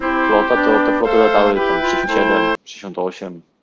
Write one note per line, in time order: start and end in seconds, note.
0.00 0.50 C4
0.00 0.50 E4
0.00 1.04 G4
0.00 0.51 C5
0.51 1.05 B3
0.51 1.02 D4
0.51 1.02 D5
1.02 1.54 A3
1.02 1.54 A4
1.02 1.54 C5
1.02 1.54 F5
1.54 2.06 E4
1.54 1.80 G4
1.54 2.06 B4
1.54 2.55 G5
1.80 2.06 F4
2.06 2.55 A3
2.06 2.55 E4
2.06 2.55 C5